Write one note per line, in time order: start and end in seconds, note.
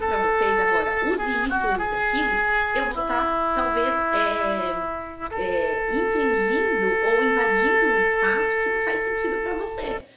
0.00 1.17 A4
1.17 1.47 G#4
1.49 1.78 F#4
1.78 2.94 G#4
2.94 5.29 E4
5.30 10.01 A4